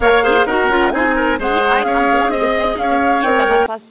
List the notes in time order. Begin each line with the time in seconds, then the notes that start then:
0.00 A#3 A#4 C#5 F5
0.23 G#4 C5
0.46 D#4 F#4 A#4 F#5
0.68 C#4 F4
0.91 C4 D#4 G#4 G#5
1.15 A#4
1.38 G#3 G#4 C5 F#5
1.83 C#4 C#5 F5
2.28 C4 D#5
2.77 C#4 C#5 F5
3.22 C4 A#4 G5
3.47 A#3